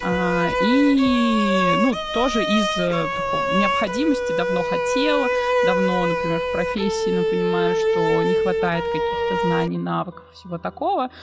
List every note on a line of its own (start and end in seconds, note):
0.00 0.95 B4
0.98 1.92 C#5
1.92 2.89 D#5
2.91 3.86 C#5
3.86 6.76 B4
6.77 8.71 A4
8.71 9.68 A#4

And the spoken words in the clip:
А, и, ну, тоже из э, такого необходимости давно хотела, давно, например, в профессии, но понимаю, что не хватает каких-то знаний, на навыков, всего такого.